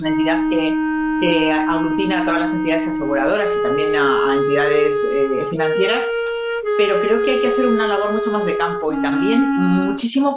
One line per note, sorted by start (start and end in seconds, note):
0.00 3.33 D#4
3.34 5.55 G#4
5.55 6.63 A#4
6.63 8.85 G#4
8.88 9.99 C#4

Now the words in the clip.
una entidad que aglutina a todas las entidades aseguradoras y también a, entidades eh, financieras, pero creo que hay que hacer una labor mucho más de campo y también muchísimo